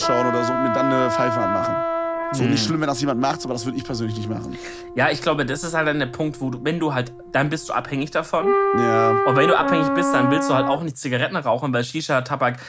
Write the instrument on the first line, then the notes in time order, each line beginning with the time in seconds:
trombone
0.01 E4
2.39 F4
8.40 G4
9.59 C#4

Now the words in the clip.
schauen oder so und mir dann eine Pfeife anmachen. So, Hm. nicht schlimm, wenn das jemand macht, aber das würde ich persönlich nicht machen. Ja, ich glaube, das ist halt dann der Punkt, wo du, wenn du halt, dann bist du abhängig davon. Ja. Und wenn du abhängig bist, dann willst du halt auch nicht Zigaretten rauchen, weil Shisha-Tabak